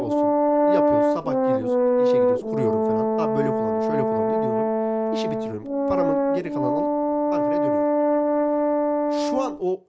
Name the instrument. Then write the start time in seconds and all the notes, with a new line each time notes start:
horn
0.00 D4
1.24 C4
1.60 B3
2.41 A3
5.62 C#4
6.44 D4